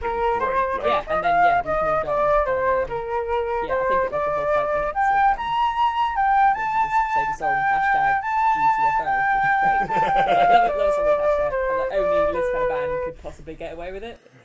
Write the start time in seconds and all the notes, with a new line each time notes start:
0.01 A#4
0.39 C5
0.81 D5
1.06 D#5
1.22 F5
1.64 D#5
2.06 D5
2.45 C5
2.88 A#4
3.68 C5
4.11 D5
4.94 G5
5.37 A#5
6.16 G5
6.54 A5
7.41 G5
8.21 A5
9.04 G5
9.87 A5
10.07 G5
10.27 F5
10.68 D5
11.50 C5
11.94 D5
12.33 B4